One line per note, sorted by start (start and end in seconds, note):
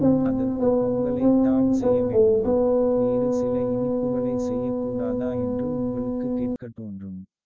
0.00 0.59 C4
0.59 1.20 B3
1.20 1.81 C4
1.82 2.12 B3
2.12 2.43 A3
2.44 6.56 B3